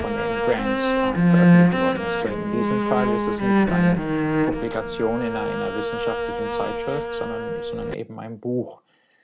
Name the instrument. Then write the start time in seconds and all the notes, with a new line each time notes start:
cello
0.00 A#3
0.57 C4
1.15 F3
1.72 C4
1.96 A#3
2.28 G#3
3.39 G3
3.69 F3
3.96 D#3
4.52 A#3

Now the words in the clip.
von den Grants äh, veröffentlicht worden ist. So in diesem Fall ist es nicht eine Publikation in einer, in einer wissenschaftlichen Zeitschrift, sondern, sondern eben ein Buch.